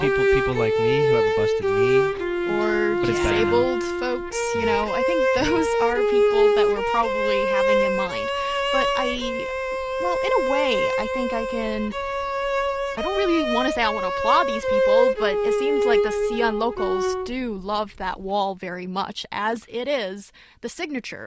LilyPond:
\new Staff \with { instrumentName = "violin" } { \time 4/4 \tempo 4 = 111 g'4 a'2 g'4 | f'1 | ais'4 c''4 ais'4 gis'4~ | gis'8 ais'8 c''2 cis''4~ |
cis''4 c''2.~ | c''2 cis''2 | dis''4. cis''4. c''4 | gis'2. fis'4 | }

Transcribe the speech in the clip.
People, people like me who have a busted knee. Or But it's better now. disabled folks, you know, I think those are people that we're probably having in mind. But I, well, in a way, I think I can. I don't really want to say I want to applaud these people, but it seems like the Xi'an locals do love that wall very much, as it is the signature